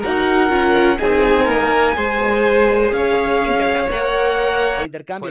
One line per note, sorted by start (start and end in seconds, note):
0.00 0.49 D#4
0.00 0.49 F#4
0.00 0.97 A#4
0.00 0.98 F#5
0.49 0.97 C#4
0.49 0.97 F4
0.97 1.49 C4
0.97 1.94 D#4
0.97 1.44 G#4
0.97 2.92 G#5
1.44 1.96 A#3
1.44 1.92 A#4
1.94 2.91 G#3
1.94 3.87 G#4
1.94 2.93 C5
2.91 3.88 C#4
2.91 4.85 C#5
2.91 3.89 F5
3.90 4.85 A#3
3.90 4.85 A#4
3.90 4.85 F#5